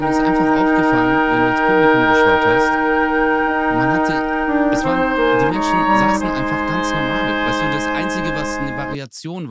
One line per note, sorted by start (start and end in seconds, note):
0.00 1.37 D#4
0.00 8.95 D#4
0.00 4.83 A#4
0.00 5.17 G5
1.37 3.44 D#3
3.45 4.47 D#4
4.47 4.81 D4
4.82 5.16 C4
4.82 5.52 C5
5.16 5.50 A#3
5.16 5.49 G#5
5.49 5.86 G#3
5.49 6.19 C#5
5.49 6.18 A#5
5.86 6.20 G3
6.19 8.95 G#3
6.19 8.95 C5
6.19 8.95 G#5